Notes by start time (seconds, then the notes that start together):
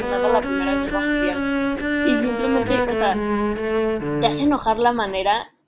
0.00 B3
0.43 C#4
0.89 D4
1.33 C#4
1.80 D4
2.23 A#3
2.66 B3
2.89 A3
3.12 G#3
3.56 A3
4.00 D3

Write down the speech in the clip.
nada la Primera Guerra Mundial. Y simplemente, o sea, te hace enojar la manera,